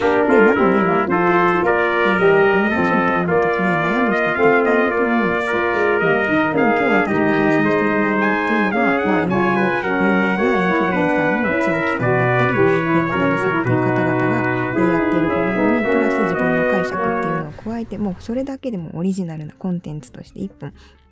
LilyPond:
<<
  \new Staff \with { instrumentName = "trumpet" } { \time 4/4 \tempo 4 = 110 ais'2 c''4 d''4 | dis''2 d''4. dis''8 | f''8 dis''8 d''2 dis''4 | f''4 dis''2 gis''4 |
f''8 fis''8 gis''4 fis''2~ | fis''4 e''4 d''4 cis''4~ | cis''4 b'2. | e''2 dis''4 cis''4 | }
  \new Staff \with { instrumentName = "trumpet" } { \time 4/4 g'8 f'8 e'4 a'4 ais'4~ | ais'4 a'4 f'2~ | f'2 ais'2 | gis'4 g'4 c''2 |
gis'4 cis''8 b'8 ais'4 cis''4 | b'4. ais'8 b'2 | ais'4 fis'2 gis'4~ | gis'4 fis'2. | }
  \new Staff \with { instrumentName = "saxophone" } { \time 4/4 d'4 c'8 ais8 f'2 | g'4 c'4 ais2 | c'4 ais4 f'4 ais8 dis'8~ | dis'8 d'8 dis'2. |
cis'8 dis'8 f'4 cis'4 fis'8 e'8 | d'4 e'4 fis'4 g'8 e'8 | cis'8 fis'16 e'16 dis'2 e'4~ | e'8 dis'8 cis'4 b4 ais4 | }
  \new Staff \with { instrumentName = "tuba" } { \time 4/4 ais8 a8 g4 f4 ais4 | g4 f4 ais2 | a4 ais4. gis8 g8 dis8 | ais4 dis4 gis2 |
cis'4 cis4 fis4 ais4 | b4 cis'4 b,4 e4 | fis4 b,2 e'8 dis'8 | cis'8 b8 ais4 b4 fis4 | }
>>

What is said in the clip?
で、なので、まあコンテンツね、えー、生み出そうと思うときに悩む人っていっぱいいると思うんですよ。うん。でも今日私が配信信している内容っていうのは、まあ、いわゆる有名なインフルエンサーの鈴木さんだったり、えー、学さんっていう方々が、えー、やっていることに、プラス自分の解釈っていうのを加えて、もうそれだけでもオリジナルなコンテンツとして一本